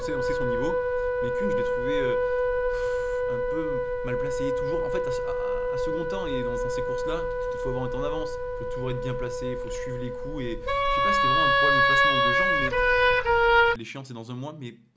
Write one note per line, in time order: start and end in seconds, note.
0.00 10.66 B4
10.66 12.70 C#5
12.71 13.22 B4
13.24 13.75 A#4